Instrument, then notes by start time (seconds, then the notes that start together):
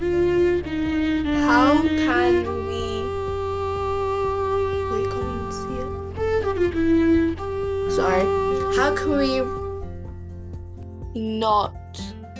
viola
0.00 F4
0.65 D#4
1.24 D4
1.83 D#4
2.13 F4
2.44 G4
6.16 A4
6.43 G4
6.57 F4
6.73 E4
7.38 G4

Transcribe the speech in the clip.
How can we? We can't even see it. Sorry. How can we not?